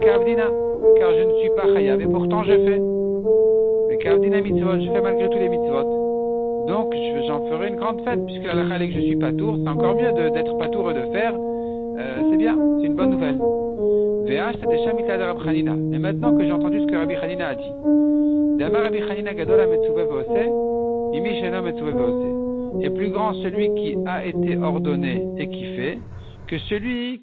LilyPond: \new Staff \with { instrumentName = "tuba" } { \time 4/4 \tempo 4 = 74 ais4 a4 g8 f8 g4 | a4 g8 f8 ais2~ | ais2 fis8 f8 dis4 | ais2. dis'8 d'8 |
c'8 ais8 gis4 ais4 dis4 | d'4 cis'4 d'4 gis4 | a4 ais2 b4 | fis4 gis8 fis8 f4 fis4 | }